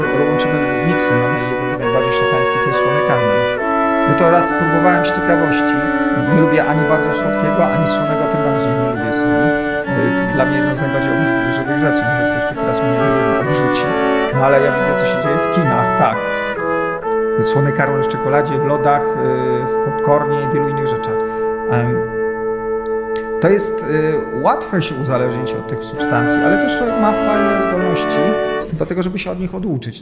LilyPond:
<<
  \new Staff \with { instrumentName = "clarinet" } { \time 4/4 \tempo 4 = 67 b'2 cis''4 d''4 | e''4 fis''2. | e''2 fis''4 a''4 | g''4 fis''4 e''4 d''4 |
e''2 d''8 cis''4.~ | cis''1~ | cis''1~ | cis''4 fis''4 e''4 d''4 | }
  \new Staff \with { instrumentName = "trumpet" } { \time 4/4 fis'2 cis''4. b'8 | a'2. b'4~ | b'4 a'2.~ | a'2~ a'8 g'8 fis'4 |
b'4 gis'8 a'8 b'8 gis'8 a'4~ | a'1~ | a'1~ | a'2~ a'8 g'8 fis'4 | }
  \new Staff \with { instrumentName = "cello" } { \time 4/4 d'2 fis'2 | e'4 d'2.~ | d'4 cis'4 d'4 cis'8 d'8 | e'4 d'4 cis'4 d'8 cis'8 |
b4 e'2.~ | e'1~ | e'1~ | e'4 d'4 cis'4 a4 | }
  \new Staff \with { instrumentName = "bassoon" } { \time 4/4 b,4 b4 ais4 b4 | cis'4 d'4. cis'8 b8 a8 | g4 a4 d4 fis4 | cis'4 d'4 a4 b8 a8 |
gis8 fis8 e8 fis8 gis8 e8 a4~ | a1~ | a1 | a,4 d4 a,4 d4 | }
>>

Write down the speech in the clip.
łączymy miksy. No, jednym z najbardziej szatańskich to jest słony karmel. Ja to raz spróbowałem z ciekawości. Nie lubię ani bardzo słodkiego, ani słonego, tym bardziej nie lubię soli. E, to dla mnie jedna z najbardziej obrzydliwych rzeczy. Może ktoś tu teraz mnie, nie wiem, obrzuci. No ale ja widzę, co się dzieje w kinach. Tak. Słony karmel w czekoladzie, w lodach, e, w popcornie i wielu innych rzeczach. To jest y, łatwe się uzależnić od tych substancji, ale też człowiek ma fajne zdolności do tego, żeby się od nich oduczyć.